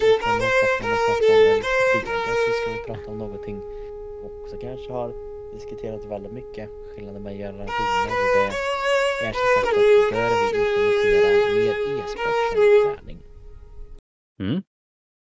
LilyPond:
\new Staff \with { instrumentName = "violin" } { \time 4/4 \tempo 4 = 148 a'8 ais'8 c''4 ais'4 a'4 | c''4 ais'2 gis'4~ | gis'1~ | gis'1~ |
gis'2. ais'4 | b'4 cis''2 b'8. ais'16 | gis'4 ais'4 gis'2~ | gis'2 ais'4 gis'4 | }